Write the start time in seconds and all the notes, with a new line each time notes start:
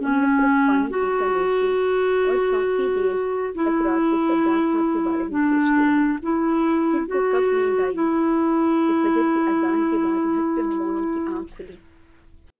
0.00 C#4
0.89 F#4
3.54 E4
5.30 D4
6.22 E4
7.07 F#4
7.94 E4